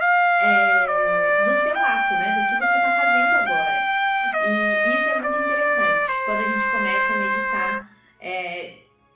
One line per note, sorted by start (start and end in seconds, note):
0.00 0.87 F5
0.87 1.74 D5
1.74 2.60 G5
2.60 3.46 F5
3.46 4.33 G5
4.33 5.20 D#5
5.23 6.08 D5
6.08 7.81 C5